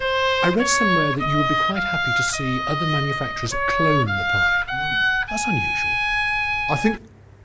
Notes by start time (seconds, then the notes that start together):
0.00 C5
0.58 C#5
1.19 D#5
1.74 F5
2.32 D#5
3.50 C#5
4.06 F5
4.67 F#5
5.27 G#5